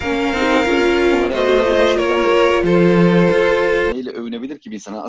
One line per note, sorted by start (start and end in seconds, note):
0.00 0.32 A#3
0.00 0.36 C#4
0.00 1.32 A#4
0.00 1.31 F5
0.32 0.65 C4
0.32 0.65 D#4
0.65 1.31 C#4
0.65 1.30 F4
1.32 1.98 A3
1.32 1.63 F#4
1.32 1.96 C5
1.32 1.97 D#5
1.63 3.92 F4
1.96 2.63 A#3
1.96 2.62 A#4
1.96 2.63 C#5
2.63 3.29 F3
2.63 3.92 A4
2.63 3.92 C5
3.30 3.92 F4